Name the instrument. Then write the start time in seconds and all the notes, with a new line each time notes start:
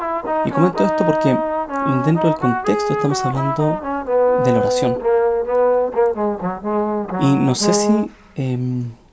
trombone
0.00 E4
0.26 D#4
0.50 C#4
0.76 D#4
1.68 C#4
2.14 D#4
2.41 F#4
2.63 G#4
3.10 F#4
3.35 E4
3.58 D#4
3.82 C#4
4.05 B3
5.00 A#3
5.45 B3
5.93 A#3
6.14 G#3
6.41 F#3
6.62 G#3
7.10 F#3
7.60 G#3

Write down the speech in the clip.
Y comento esto porque dentro del contexto estamos hablando de la oración. Y no sé si em,